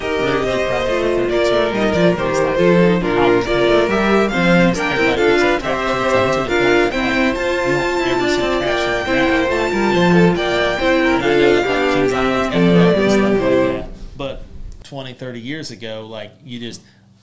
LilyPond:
<<
  \new Staff \with { instrumentName = "violin" } { \time 4/4 \tempo 4 = 139 dis''2. d''4 | dis''8 d''8 c''2 ais'4 | d''4 e''4 f''4 g''4 | f''4 e''2 f''4 |
g''4 a''2. | g''2 a''2 | g''2 f''2 | e''4 d''2 c''4 | }
  \new Staff \with { instrumentName = "violin" } { \time 4/4 ais'4 c''2 ais'4~ | ais'2 a'4 f'4 | ais'2 c''4 ais'4 | a'8 b'8 c''2 ais'4 |
c''2. d''4~ | d''4 c''4. ais'8 c''8 a'8 | d''4 c''8 ais'8 a'4 g'4~ | g'4 a'4 g'2 | }
  \new Staff \with { instrumentName = "viola" } { \time 4/4 g'2 f'2 | dis'8 f'8 g'4 f'8 dis'8 d'4 | f'4 g'4 c'4 d'8 e'8 | f'4 g'2 f'4 |
c'4 f'2.~ | f'4 e'4 f'2~ | f'4 e'4 f'4 d'4 | c'4. b16 a16 b4 e'4 | }
  \new Staff \with { instrumentName = "cello" } { \time 4/4 dis'8 d'8 c'8 ais8 a4 ais8 a8 | g8 f8 dis4 f4 ais,4 | ais8 a8 g4 f4 ais8 c'8 | d'4 c'2 d'4 |
e'4 f'4. e'8 d'8 c'8 | ais4 c'8 ais8 a8 g8 f4 | ais4 c'4 d'4 b4 | c'4 f4 g4 c4 | }
>>